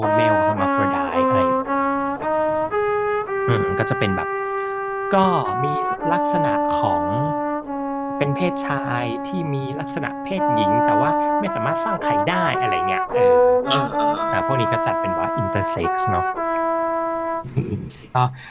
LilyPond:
\new Staff \with { instrumentName = "trombone" } { \time 4/4 \tempo 4 = 110 dis'4 cis'4 c'4 cis'4 | dis'4 gis'4 g'2~ | g'2 fis'4 d'4~ | d'2 cis'2~ |
cis'2. d'4~ | d'4 e'4 d'8 e'8 fis'4 | b4 cis'8 d'8 e'2~ | e'4 fis'4 e'2 | }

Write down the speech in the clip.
เมลเฮอร์มาฟร d ไดอะไรอย่างเงี้ย อืมก็จะเป็นแบบก็มีลักษณะของเป็นเพศชายที่มีลักษณะเพศหญิง แต่ว่าไม่สามารถสร้างไข่ได้อะไรเงี้ยเออๆอ่าอ่าอ่าพวกนี้ก็จัดเป็นว่าอินเตอร์เซ็กซ์เนาะก็